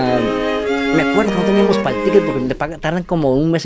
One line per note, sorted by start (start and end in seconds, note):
0.00 0.62 C4
0.00 0.61 D#4
0.00 1.25 G#4
0.00 0.66 D#5
0.62 1.23 C#4
0.62 1.25 C#4
0.62 1.26 F5
1.23 1.84 G3
1.23 1.86 A#3
1.23 1.84 A#4
1.23 1.70 D#5
1.70 1.85 C#5
1.84 2.46 G#3
1.84 2.51 D#4
1.84 2.45 G#4
1.84 2.48 C5